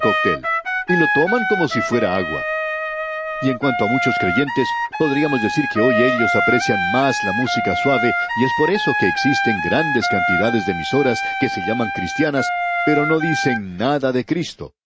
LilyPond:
\new Staff \with { instrumentName = "trumpet" } { \time 4/4 \tempo 4 = 141 dis''4 e''8 fis''8 gis''4 fis''4 | e''8 dis''2.~ dis''8~ | dis''8 f''2 ais''4 gis''8~ | gis''4. dis''4 f''4 g''8~ |
g''8 gis''4 f''2 ais''8~ | ais''8 gis''4 g''4 gis''4 f''8~ | f''8 g''2.~ g''8~ | g''4 f''2 g''4 | }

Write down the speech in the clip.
cóctel, y lo toman como si fuera agua. Y en cuanto a muchos creyentes, podríamos decir que hoy ellos aprecian más la música suave y es por eso que existen grandes cantidades de emisoras que se llaman cristianas, pero no dicen nada de Cristo.